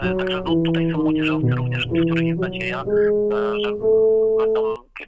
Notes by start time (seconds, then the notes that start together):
0.01 F#3
0.46 E3
0.94 D#3
1.41 B2
1.91 E3
2.36 F#3
2.85 G#3
3.81 A3